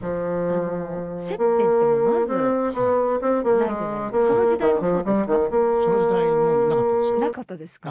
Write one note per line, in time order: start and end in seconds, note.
0.01 1.37 F3
1.37 2.27 A#3
2.27 2.73 C4
2.73 3.19 B3
3.21 3.43 C4
3.43 3.66 A#3
3.66 4.11 G#3
4.11 4.57 A#3
4.60 4.80 D#3
4.80 5.03 F3
5.04 5.26 G3
5.26 5.49 D#3
5.50 7.33 A#3